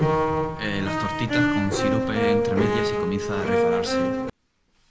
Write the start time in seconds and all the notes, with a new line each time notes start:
0.00 D#3
0.85 D#4
1.29 D4
1.75 C4
2.14 A#3
2.59 G#3
3.45 A#3
3.85 C4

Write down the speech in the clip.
eh, las tortitas con sirope entre medias y comienza a repararse